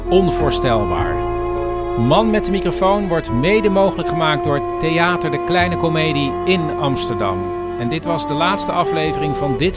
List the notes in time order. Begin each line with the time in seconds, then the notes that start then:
0.00 F4
3.20 E4
3.96 F4
7.99 D4
8.79 G4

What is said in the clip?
Onvoorstelbaar. Man met de microfoon wordt mede mogelijk gemaakt door Theater de Kleine Comedie in Amsterdam. En dit was de laatste aflevering van dit